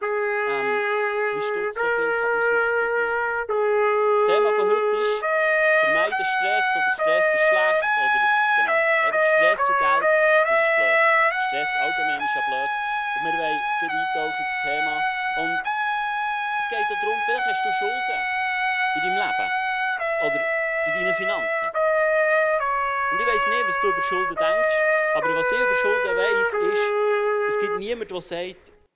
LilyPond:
\new Staff \with { instrumentName = "trumpet" } { \time 4/4 \tempo 4 = 69 gis'2 ais'2 | gis'2 dis''4 fis''4 | dis''4 gis''4 e''8 dis''8 cis''8 dis''8 | e''4 fis''4 gis''2 |
fis''2 gis''2 | fis''2. e''4~ | e''4 dis''4 cis''2 | dis''4 b'4 ais'8 gis'4. | }